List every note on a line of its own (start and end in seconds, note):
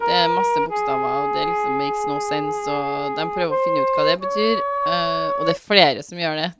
0.00 0.68 A#4
0.68 3.47 G#4
3.48 4.18 C5
4.19 5.57 C#5